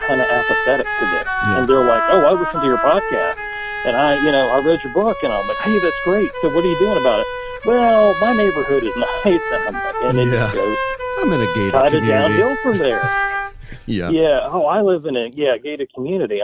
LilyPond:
\new Staff \with { instrumentName = "oboe" } { \time 4/4 \tempo 4 = 142 a'2 gis'4 fis'4 | e'4. dis'8 e'4 a'4 | gis'1 | cis''2. b'4~ |
b'2 cis''2~ | cis''4 b'4 a'4 g'8 a'8 | b'4 c''4 b'2 | a'2~ a'8 g'4. | }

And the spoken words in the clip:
kind of apathetic to this, Yeah. and they're like, "Oh, I listened to your podcast, and I, you know, I read your book, and I'm like, hey, that's great. So what are you doing about it? Well, my neighborhood is nice, and I'm like, and it Yeah. just goes I'm in a gated of community. downhill from there. Yeah. Yeah. Oh, I live in a yeah gated community.